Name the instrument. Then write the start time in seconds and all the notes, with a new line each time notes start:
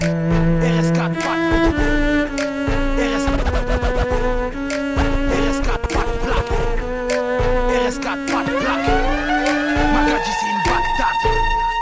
cello
0.00 E3
1.14 E4
1.70 D4
2.27 C#4
3.39 B3
4.53 C#4
5.63 A#3
6.80 B3
7.92 C#4
9.06 D4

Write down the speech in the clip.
RS4, pas de RS4. RS4, pas de plaque. RS4, pas de plaque. Magadji, c'est une Bagdad.